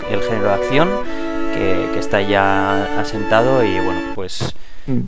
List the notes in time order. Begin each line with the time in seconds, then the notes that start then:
0.00 B3 F#4 B4 D5
1.04 C#4 E4 A4 E5
2.08 D4 F#5
3.11 C#4 E4 A5